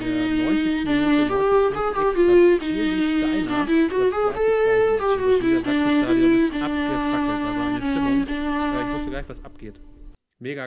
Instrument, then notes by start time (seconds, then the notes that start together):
viola
0.00 D#4
0.86 D4
1.29 G4
1.74 G#4
1.94 G4
2.15 F4
2.60 D#4
3.48 D4
3.67 E4
3.90 F#4
4.11 G#4
4.35 A4
4.99 G4
5.18 F#4
5.41 E4
5.65 D4
6.07 E4
6.52 D4
7.80 C#4
8.28 D4